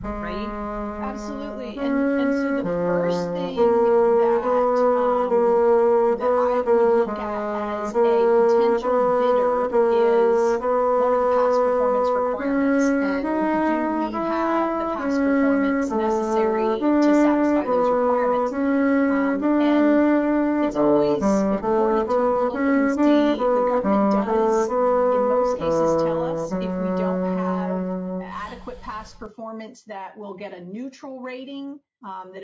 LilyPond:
\new Staff \with { instrumentName = "bassoon" } { \time 4/4 \tempo 4 = 68 gis2 cis'4 f4 | ais4 b4 ais4 b8 ais8 | gis4 ais4 b4 ais4 | b2 cis'4 dis'4 |
e'4 cis'4 a4 d'4 | b4 cis'4 d'4. d8 | g8 a8 b8 cis'8 d'8 b8 g8 a8 | b4 e4 fis2 | }